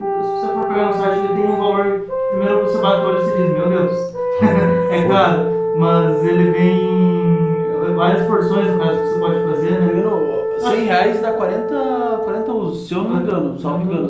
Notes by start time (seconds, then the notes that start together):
0.00 G4
2.08 C5
4.14 B4
5.19 A4